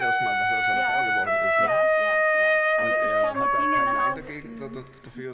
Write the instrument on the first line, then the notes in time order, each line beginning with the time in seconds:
trumpet
0.00 F#5
1.26 E5
1.67 D#5
3.34 C#5